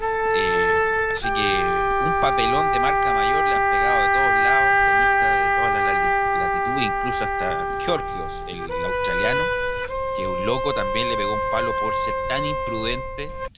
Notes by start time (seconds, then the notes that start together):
0.00 A4
1.21 G4
8.68 B4
9.88 C5